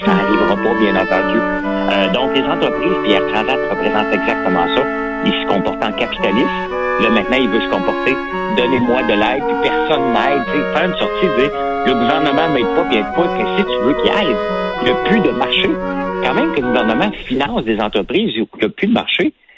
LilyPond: <<
  \new Staff \with { instrumentName = "flute" } { \time 4/4 \tempo 4 = 112 d''4 cis''4 d''4 e''4~ | e''8 d''2~ d''8 e''4~ | e''2.~ e''8 a''8~ | a''8 gis''2. ais''8~ |
ais''8 gis''4 fis''4 f''4 dis''8~ | dis''4. f''2 fis''8~ | fis''4. dis''2 fis''8~ | fis''8 dis''8 cis''2 b'4 | }
  \new Staff \with { instrumentName = "oboe" } { \time 4/4 ais'4 a'2 b'4 | a'1~ | a'2. b'8 cis''8~ | cis''8 d''4 cis''2~ cis''8~ |
cis''8 c''4 ais'4 cis''4.~ | cis''8 c''4 cis''2~ cis''8~ | cis''8 b'8 ais'8 b'2~ b'8~ | b'4. ais'16 gis'16 ais'4 fis'4 | }
  \new Staff \with { instrumentName = "clarinet" } { \time 4/4 g'8 f'8 e'4 d'2 | cis'4 fis'2 cis'4~ | cis'2.~ cis'8 fis'8~ | fis'2~ fis'8 f'4 fis'8 |
f'8 dis'4 cis'8 dis'8 f'4 ais'8~ | ais'8 gis'2. cis'8~ | cis'8 fis'2 gis'4 fis'8~ | fis'4. cis'8 fis'8 e'8 dis'4 | }
  \new Staff \with { instrumentName = "bassoon" } { \time 4/4 g2 fis4 g4 | a4 d2 a4~ | a2. gis8 fis8~ | fis8 b4 cis'2 fis8~ |
fis8 gis4 ais4. gis8 fis8~ | fis8 gis4 cis4 cis'8 b8 ais8 | gis8 fis4 b8 ais8 gis8 fis8 e8 | dis8 b,8 fis2 b,4 | }
>>